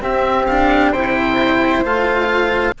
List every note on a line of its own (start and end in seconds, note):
0.00 0.45 C4
0.00 0.91 C4
0.00 0.91 G4
0.00 0.46 E5
0.46 0.95 D4
0.46 0.91 F5
0.91 1.81 C3
0.91 1.84 E4
0.91 2.72 C5
0.91 1.83 G5
1.84 2.72 A3
1.84 2.72 F4
1.84 2.72 F5